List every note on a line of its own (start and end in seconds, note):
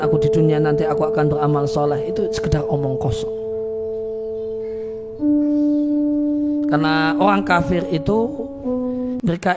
0.00 5.18 A3
5.18 7.48 D4
7.48 8.63 C#4
8.63 9.20 B3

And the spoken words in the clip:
aku di dunia nanti aku akan beramal soleh itu sekedar omong kosong. Karena orang kafir itu mereka